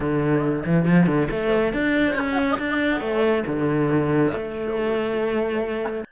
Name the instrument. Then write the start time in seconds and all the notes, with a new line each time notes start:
cello
0.00 D3
0.65 E3
0.85 F3
1.06 D3
1.30 A3
1.73 D4
2.14 C#4
2.58 D4
3.00 A3
3.46 D3
4.32 A3